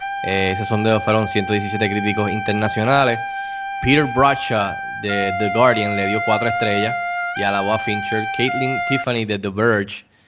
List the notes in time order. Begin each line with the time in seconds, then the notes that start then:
0.00 G5
5.08 F5
7.34 G5
8.47 F5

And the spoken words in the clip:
Eh, ese sondeo fueron 117 críticos internacionales. Peter Bradshaw de The Guardian le dio cuatro estrellas y alabó a Fincher. Caitlin Tiffany de The Verge